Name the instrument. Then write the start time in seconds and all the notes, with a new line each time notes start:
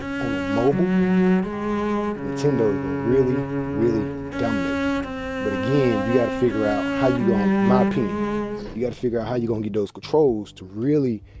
cello
0.00 C#4
0.71 F#3
1.43 G#3
2.15 C#3
4.32 C#4
5.03 C4
6.50 C#4
7.19 G3
7.93 G#3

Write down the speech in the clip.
on a mobile, Nintendo is gonna really, really dominate. But again, you got to figure out how you going. My opinion, you got to figure out how you gonna get those controls to really